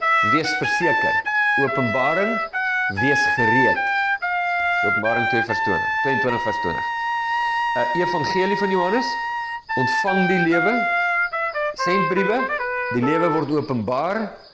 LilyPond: \new Staff \with { instrumentName = "trumpet" } { \time 4/4 \tempo 4 = 143 e''4 fis''8 gis''8 a''4 gis''4 | e''2 fis''4 gis''4 | a''4 g''4 f''2 | g''4 a''2 ais''4~ |
ais''1~ | ais''2. a''4 | g''4 f''2 e''8 d''8 | c''4 b'8 c''16 d''16 b'4 a'4 | }